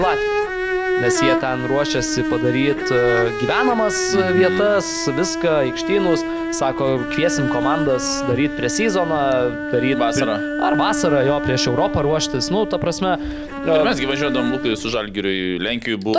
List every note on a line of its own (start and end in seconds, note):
0.02 0.46 G#4
0.46 1.15 F#4
1.15 1.38 E4
1.38 2.78 D#4
2.80 3.25 F#4
3.25 3.71 G#4
3.72 4.62 F#4
4.62 6.95 E4
6.96 7.89 D4
7.89 8.36 C#4
8.36 13.47 D4
13.50 13.96 C#4
13.96 14.89 D4